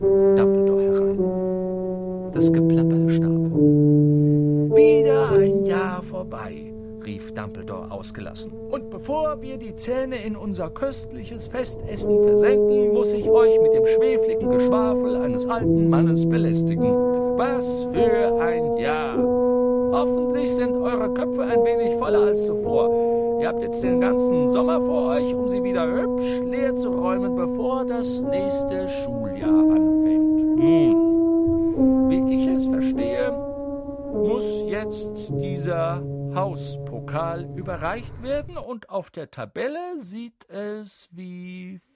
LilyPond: \new Staff \with { instrumentName = "tuba" } { \time 4/4 \tempo 4 = 51 g4 fis4 e4 d4 | a8 g8 a2.~ | a2~ a16 gis4 a8.~ | a16 b4 e4 b4 ais8.~ |
ais16 b2 ais8 gis8 ais8.~ | ais16 b2.~ b8. | cis'4 dis'4 e'4 c'4 | cis'4 gis4 cis2 | }